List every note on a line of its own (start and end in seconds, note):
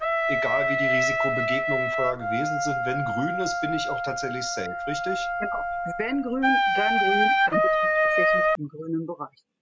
0.00 2.14 E5
2.14 6.42 F5
6.42 7.49 G5
7.51 8.55 D#5